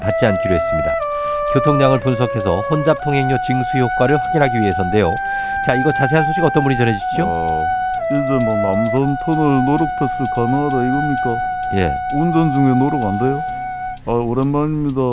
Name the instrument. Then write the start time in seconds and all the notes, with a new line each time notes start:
flute
0.00 E5
0.99 D5
2.01 C#5
2.99 F#5
5.02 G5
6.99 F#5
7.99 E5
9.00 F#5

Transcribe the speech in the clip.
받지 않기로 했습니다. 교통량을 분석해서 혼잡 통행료 징수 효과를 확인하기 위해서인데요. 자, 이거 자세한 소식 어떤 분이 전해 주시죠? 어, 이제 뭐 남선 터널 노력 패스 가능하다 이겁니까? 예, 운전 중에 노력 안 돼요? 아 오랜만입니다.